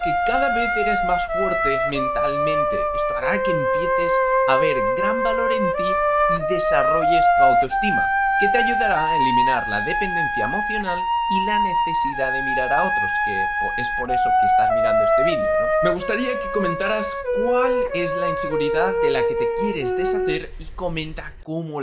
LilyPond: \new Staff \with { instrumentName = "flute" } { \time 4/4 \tempo 4 = 94 f''2 e''4 d''4~ | d''4 c''2.~ | c''4 d''4 dis''4 f''4 | g''2 ais''4 gis''4~ |
gis''4 ais''2 gis''4~ | gis''2 fis''4 e''4 | dis''4 cis''2 b'4 | cis''4 ais'2 fis'4 | }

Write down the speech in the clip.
que cada vez eres más fuerte mentalmente. Esto hará que empieces a ver gran valor en ti y desarrolles tu autoestima, que te ayudará a eliminar la dependencia emocional y la necesidad de mirar a otros, que es por eso que estás mirando este vídeo, ¿no? Me gustaría que comentaras cuál es la inseguridad de la que te quieres deshacer y comenta cómo